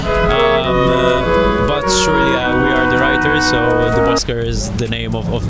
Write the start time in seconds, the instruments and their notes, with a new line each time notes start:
0.00 bassoon G#3, clarinet G#4, oboe B4, flute E5
0.28 oboe C#5
0.34 bassoon A#3
0.62 bassoon B3, clarinet F#4, oboe D#5, flute D#5
0.90 oboe B4
1.20 bassoon E3, clarinet G#4, flute C#5
1.81 bassoon F#3, clarinet F#4, oboe A#4
2.09 clarinet E4
2.39 bassoon B2, clarinet D#4, oboe F#4, flute B4
3.59 bassoon B3, flute D#5
3.91 bassoon A#3, clarinet C#4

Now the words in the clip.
Um, uh, but surely uh, we are the writers, so the Busker is the name of, of